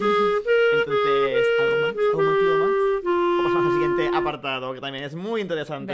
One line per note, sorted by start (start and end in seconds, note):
0.00 0.42 G#4
0.44 0.87 A#4
0.87 1.30 G#4
1.30 1.94 A#4
1.94 2.16 G#4
2.16 3.02 G4
3.02 4.32 F4